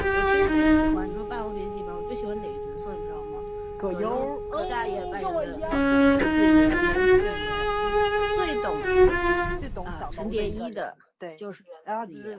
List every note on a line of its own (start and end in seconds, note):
0.00 0.47 G4
0.47 0.93 D#4
0.93 5.72 G#4
5.72 6.20 C#4
6.22 6.70 D#4
6.72 6.94 F4
6.94 7.18 F#4
7.19 8.84 G#4
8.84 9.08 F#4
9.09 9.57 F4